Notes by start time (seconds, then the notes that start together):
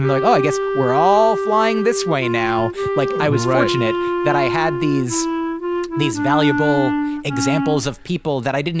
0.00 G4
2.18 F4
2.73 G4
3.29 F4
5.06 E4
5.59 F4
5.87 E4
6.13 D4
7.25 C#4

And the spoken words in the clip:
and they're like oh i guess we're all flying this way now like i was right. fortunate that i had these these valuable examples of people that I didn't